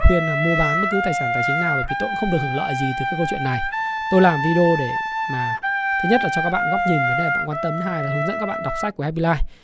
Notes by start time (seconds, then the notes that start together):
0.00 E5
0.91 F5
1.87 G5
3.71 A5
5.62 G5
6.53 F5
7.51 E5